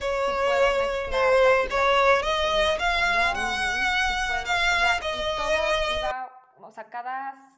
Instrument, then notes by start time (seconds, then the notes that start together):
violin
0.01 C#5
1.11 C5
1.70 C#5
2.22 D#5
2.79 F5
3.34 F#5
4.44 F5
5.01 D#5